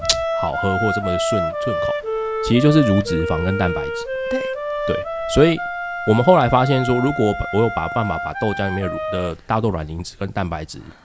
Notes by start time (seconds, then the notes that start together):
0.00 E5
0.51 F5
1.01 E5
1.51 D5
2.03 A4
2.53 D5
3.05 A#4
4.05 C5
4.54 D5
5.03 E5
5.55 F5
8.32 G5
8.80 D#5